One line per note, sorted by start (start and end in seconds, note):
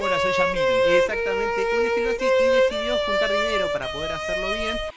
0.00 0.54 C#5
0.54 1.09 C5
1.09 2.18 A#4
2.19 2.70 C5
2.70 3.79 D5
3.82 4.90 D#5